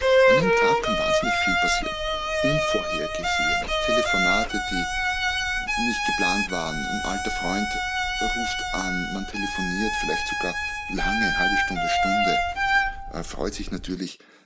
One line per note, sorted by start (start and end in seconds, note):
0.01 0.40 C5
0.40 0.81 A#4
0.83 1.23 D#5
1.23 1.82 F5
1.82 3.22 D#5
3.22 3.63 F5
3.68 4.05 D#5
4.05 4.45 F5
4.49 5.67 F#5
5.67 6.48 G#5
6.49 9.32 F#5
9.33 10.95 G#5
10.97 11.75 G5
11.75 12.54 F5
12.54 12.95 G5